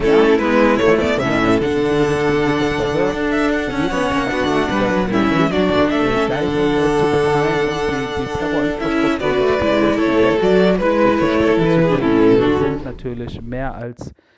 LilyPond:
<<
  \new Staff \with { instrumentName = "violin" } { \time 4/4 \tempo 4 = 150 a'4 b'4 cis''8 d''8 e''4 | fis''1~ | fis''16 e''8 fis''2.~ fis''16~ | fis''8. e''4 d''4 e''4 fis''16~ |
fis''1~ | fis''2 e''4 d''4~ | d''4 cis''4 d''4 b'4 | cis''4 b'4 a'2 | }
  \new Staff \with { instrumentName = "violin" } { \time 4/4 e'2. a'4~ | a'1~ | a'4.~ a'16 cis''4 fis'4 b'16~ | b'8. e'4 fis'4 a'4~ a'16~ |
a'1~ | a'2. b'4~ | b'4 a'2 b'4~ | b'8 a'4 gis'8 e'4 fis'4 | }
  \new Staff \with { instrumentName = "viola" } { \time 4/4 cis'4 b4 a8 b8 cis'4 | d'1~ | d'4.~ d'16 cis'4 d'4~ d'16~ | d'8. cis'4 d'4. cis'8 d'16~ |
d'1~ | d'2 e'4 fis'4 | e'2 fis'4 e'4~ | e'4.~ e'16 d'16 cis'4 d'8 cis'8 | }
  \new Staff \with { instrumentName = "cello" } { \time 4/4 a4 gis4 a4 a,4 | d2.~ d8. d'16~ | d'4~ d'16 cis'8 b8 ais8 b8 a8 g16~ | g16 fis8 g8 e8 fis8 d8 a4 d16~ |
d1~ | d4 d'4 cis'4 b8 a8 | gis4 a4 fis4 gis4 | a4 e4 a,4 d4 | }
>>